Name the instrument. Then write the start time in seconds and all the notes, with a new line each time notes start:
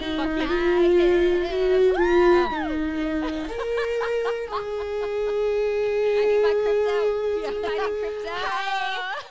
viola
0.00 D#4
0.48 F4
1.50 F#4
1.96 F4
2.51 D#4
3.49 A#4
4.47 G#4